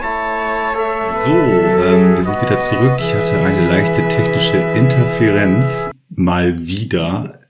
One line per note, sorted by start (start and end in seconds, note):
0.00 1.49 A3
0.00 0.74 E4
0.00 1.11 C#5
0.00 0.76 A5
0.74 1.85 A4
0.74 2.24 E5
1.14 1.48 B4
1.48 2.23 F#3
1.48 2.22 A4
1.86 2.23 G#4
2.24 2.98 B3
2.24 2.99 F#4
2.24 5.92 B4
2.24 2.98 D#5
2.98 5.92 E3
2.98 5.92 G#4
2.98 5.92 E5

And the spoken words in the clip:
So, ähm, wir sind wieder zurück. Ich hatte eine leichte technische Interferenz mal wieder.